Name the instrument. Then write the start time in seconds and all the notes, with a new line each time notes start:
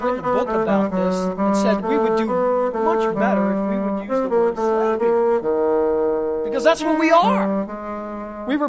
bassoon
0.00 C4
0.22 B3
0.45 A3
0.66 G3
0.90 F#3
1.36 G3
1.81 A3
2.26 B3
2.72 A3
3.14 G3
4.08 C4
4.29 A#3
4.55 A3
4.98 A#3
5.41 D#3
6.79 D#4
7.21 G3
7.66 G#3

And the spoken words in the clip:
written a book about this and said we would do much better if we would use the word slave here. Because that's what we are. We were